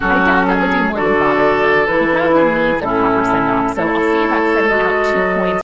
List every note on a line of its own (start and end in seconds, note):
0.00 0.93 F#3
0.00 0.92 C#4
0.00 0.46 F#4
0.00 0.94 A4
0.47 0.94 G#4
0.93 1.87 D3
0.93 1.87 F#4
0.93 2.35 A4
0.93 1.87 D5
1.87 2.80 E3
1.87 2.81 E4
1.87 2.80 B4
2.35 2.82 G#4
2.80 3.73 A2
2.80 3.77 C#4
2.80 3.75 E4
2.80 3.74 A4
3.75 4.69 A3
3.75 4.68 E4
3.75 5.61 A4
3.75 4.68 C#5
4.68 5.14 G#3
4.68 5.61 F#4
4.68 5.61 D#5
5.14 5.61 F#3